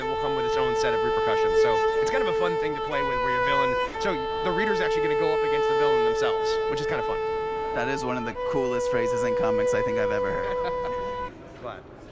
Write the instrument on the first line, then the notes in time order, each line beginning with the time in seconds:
violin
0.00 A4
2.90 B4
3.93 A4
8.34 B4